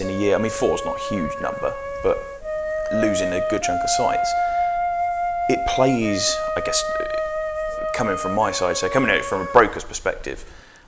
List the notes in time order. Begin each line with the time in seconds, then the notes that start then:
0.00 C#5
2.40 D#5
3.60 F5
5.99 D#5
8.39 C#5